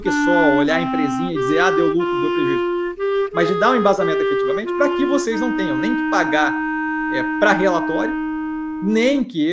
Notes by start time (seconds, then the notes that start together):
0.04 D4
0.66 C4
1.33 G4
1.96 F4
2.96 G4
3.31 G#4
3.96 G4
4.62 F4
5.27 D#4